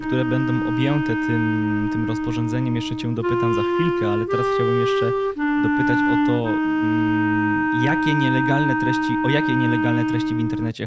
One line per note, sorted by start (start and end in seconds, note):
0.00 3.20 D#4
3.20 4.27 F4
4.27 5.34 G4
5.35 6.41 D4
6.41 10.69 D#4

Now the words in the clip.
które będą objęte tym, tym rozporządzeniem, jeszcze Cię dopytam za chwilkę, ale teraz chciałbym jeszcze dopytać o to, mm, jakie nielegalne treści, o jakie nielegalne treści w internecie